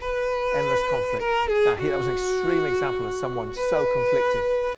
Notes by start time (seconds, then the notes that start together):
0.00 B4
1.19 A#4
1.48 G#4
1.78 F#4
3.56 B4